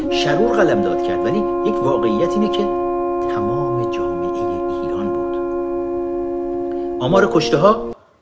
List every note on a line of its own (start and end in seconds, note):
0.00 7.07 C#4
0.00 7.93 F4
0.00 7.93 C#5
0.00 7.93 G#5
7.10 7.93 A#3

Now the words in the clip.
شرور قلم داد کرد. ولی یک واقعیت اینه که تمام جامعه ایران بود. آمار کشته ها